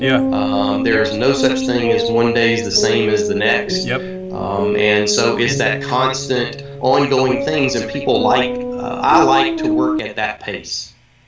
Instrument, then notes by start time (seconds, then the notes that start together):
tuba
0.00 C4
0.92 C#4
1.36 C4
1.82 A#3
2.74 G#3
3.68 F#3
4.55 G#3
5.45 C#3
7.30 C#4
8.17 B3
9.11 E4
9.56 D#4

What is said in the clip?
Yeah. Um, there's no such thing as one day's the same as the next. Yep. Um, and so it's that constant, ongoing things, and people like uh, I like to work at that pace.